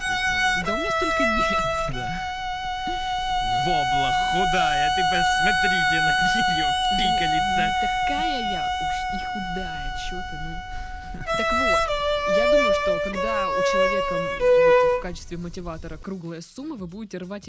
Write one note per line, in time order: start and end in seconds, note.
0.00 0.62 F#5
0.65 1.90 E5
1.92 11.26 F#5
11.26 11.88 E5
11.88 13.12 D5
13.14 14.39 C#5
14.39 15.02 B4